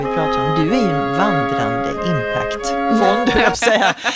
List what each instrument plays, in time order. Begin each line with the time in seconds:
0.00 bassoon C4, clarinet G#4, oboe D#5, flute G#5
0.66 bassoon C#4, oboe C#5, flute F5
1.92 bassoon G#3, oboe C5, flute D#5
2.58 bassoon C#4, oboe C#5, flute F5
2.95 bassoon B3
3.24 bassoon A#3, clarinet A#4, flute F#5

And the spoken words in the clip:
vi pratar om. Du är ju en vandrande impactfond, höll jag säga.